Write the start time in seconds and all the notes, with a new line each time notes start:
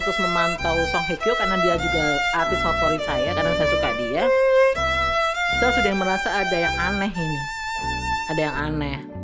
0.00 E5
0.58 G5
1.20 E5
1.78 F5
2.38 E5
2.97 D5
4.18 C5
4.75 E5
5.34 F5
5.91 G5
7.14 A5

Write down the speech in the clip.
terus memantau Song Hye Kyo karena dia juga artis favorit saya karena saya suka dia. Saya sudah merasa ada yang aneh ini. Ada yang aneh.